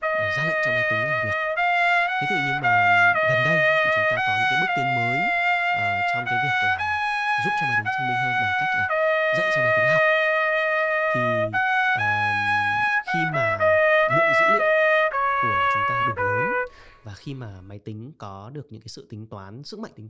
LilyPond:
\new Staff \with { instrumentName = "trumpet" } { \time 4/4 \tempo 4 = 115 dis''2. f''4 | fis''4 f''4 dis''2 | fis''4 f''2. | fis''4 gis''2 fis''4~ |
fis''4 dis''2.~ | dis''2 fis''4 gis''4~ | gis''4 fis''8 e''8 dis''4 e''4 | dis''4 cis''2 b'4 | }